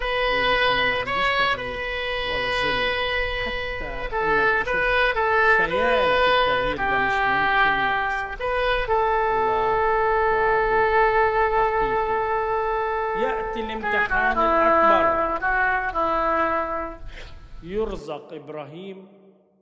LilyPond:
\new Staff \with { instrumentName = "oboe" } { \time 4/4 \tempo 4 = 113 b'2 cis''4 b'4~ | b'2.~ b'8. a'16~ | a'8. b'4 a'4 b'4~ b'16~ | b'8. g'2. b'16~ |
b'8. a'2.~ a'16~ | a'1~ | a'2 gis'8 fis'8 e'4~ | e'4 fis'4 e'2 | }